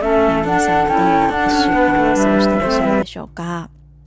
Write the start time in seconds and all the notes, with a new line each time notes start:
0.00 A3 C#4 A4 E5
0.44 D4 F#5
0.88 C#4 E4 G5
1.29 D4 F#5
1.52 C#4
1.72 B3 B4
1.96 A3
2.15 G3 E5
2.61 A3 C4 C5
2.83 G3 B4